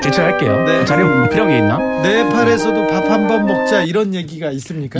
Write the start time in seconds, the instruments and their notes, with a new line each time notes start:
0.00 tuba C4, trombone G4, horn D5, trumpet G5
0.23 tuba B3
0.42 tuba C4, horn C5, trumpet D#5
0.86 tuba D4, trombone F4, horn A#4, trumpet F5
1.26 tuba D#4, trombone D#4, trumpet G5
1.74 tuba C4, horn C5, trumpet G#5
2.14 tuba D4, trombone F4, horn A#4
2.57 tuba D#4, trombone D#4, trumpet G5
3.00 tuba D4
3.22 trombone D4
3.31 trombone D#4
3.42 tuba C4, horn C5, trumpet A5